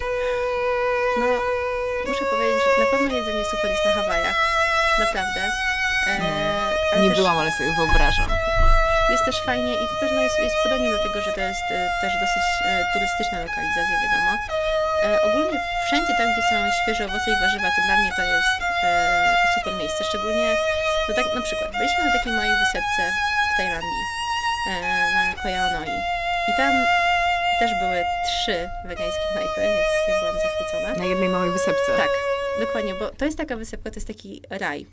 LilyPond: \new Staff \with { instrumentName = "violin" } { \time 4/4 \tempo 4 = 58 b'2 cis''4 dis''4 | e''4 fis''4 dis''4 gis''4 | e''4 dis''2 f''4~ | f''4 gis''4 dis''4 f''4~ |
f''8 fis''8 gis''8 fis''8 f''4 dis''4~ | dis''4 f''8 fis''8 gis''4 ais''4 | gis''8 fis''8 f''2. | dis''2 cis''2 | }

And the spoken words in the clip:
No, muszę powiedzieć, że na pewno jedzenie super jest na Hawajach. Naprawdę. E, no, nie też, byłam, ale sobie wyobrażam. Jest też fajnie i to też no, jest, jest podobnie dlatego, że to jest e, też dosyć e, turystyczna lokalizacja, wiadomo. E, ogólnie wszędzie tam, gdzie są świeże owoce i warzywa, to dla mnie to jest e, super miejsce. Szczególnie, no tak na przykład, byliśmy na takiej małej wysepce w Tajlandii, e, na Koyaonoi. I tam też były trzy wegańskie knajpy, więc ja byłam zachwycona. Na jednej małej wysepce? Tak. Dokładnie, bo to jest taka wysepka, to jest taki raj.